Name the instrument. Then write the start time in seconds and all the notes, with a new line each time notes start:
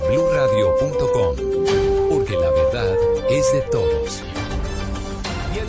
horn
0.00 C5
0.90 B4
1.37 G4
2.30 C5
2.78 A#4
3.22 C5
3.67 A#4